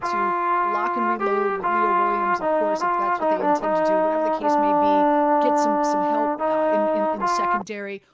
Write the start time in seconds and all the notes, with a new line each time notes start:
0.01 F4
1.19 G4
1.63 F4
2.40 D#4
2.80 F4
3.20 D#4
3.40 D4
3.62 D#4
4.41 D4
6.38 D#4
7.20 F4